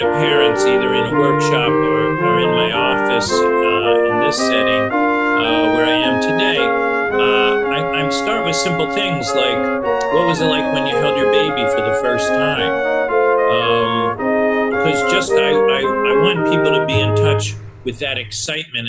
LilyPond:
<<
  \new Staff \with { instrumentName = "trumpet" } { \time 4/4 \tempo 4 = 110 ais'2. c''4~ | c''4 ais'4 c''4 d''4 | dis''4 f''4 g''4 gis''4 | f''4 fis''4 f''2~ |
f''2 ais''4 gis''4~ | gis''4 f''8 fis''8 gis''4 fis''4 | f''8 dis''8 cis''4 dis''4 f''4 | dis''8 cis''8 c''4 ais'4 gis'4 | }
  \new Staff \with { instrumentName = "horn" } { \time 4/4 f'4 g'8 a'8 ais'2 | a'4 g'4 f'2 | c''4 ais'2 gis'4~ | gis'1~ |
gis'4 cis''2 dis''8 cis''8 | c''4 cis''4 dis''4 cis''4 | c''4 ais'4 gis'2 | ais'4 gis'4 g'4 gis'4 | }
  \new Staff \with { instrumentName = "trombone" } { \time 4/4 d'2 f'4 g'4 | f'8 dis'8 d'4 c'4 ais8 d'8 | g'4 f'4 dis'2 | cis'4 c'4 cis'2~ |
cis'4 gis'4 fis'8 f'8 dis'4 | gis'2. cis'8 dis'8 | f'2 dis'4 cis'8 c'8 | ais4 c'8 cis'8 dis'2 | }
  \new Staff \with { instrumentName = "tuba" } { \time 4/4 ais8 a8 g4 d4 dis4 | f4 g4 a4 ais4 | c'4 d'4 dis'4 c'4 | ais4 gis4 cis'2~ |
cis'4. c'8 ais4 c'4 | ais8 gis8 cis'4. c'8 ais4 | a4 ais4 c'4 cis'4 | g4 gis4 dis4 gis,4 | }
>>